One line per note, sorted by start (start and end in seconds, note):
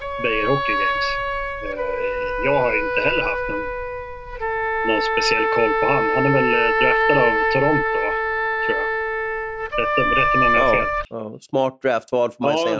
0.00 1.76 C#5
1.76 4.40 B4
4.40 9.69 A4
9.71 11.03 D5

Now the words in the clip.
Beijer Hockey Games. Eh, jag har inte heller haft någon, någon speciell koll på han. Han är väl eh, draftad av Toronto, tror jag. Rätta, rätta mig om jag har fel. Ja, smart draftval får man ja, säga.